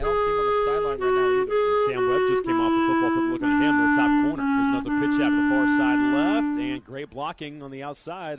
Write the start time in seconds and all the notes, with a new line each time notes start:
0.01 G#4
0.98 F#4
1.46 G#4
1.93 F#4
2.43 E4
3.38 D4
4.34 C#4
4.85 D4